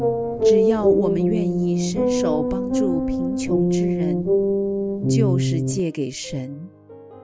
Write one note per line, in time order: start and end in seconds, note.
0.00 0.38 A#3
0.39 0.78 A3
0.81 1.17 G3
1.17 1.94 F3
1.96 2.70 B3
2.70 3.47 C4
3.48 4.25 F3
4.25 5.02 G3
5.02 5.79 C3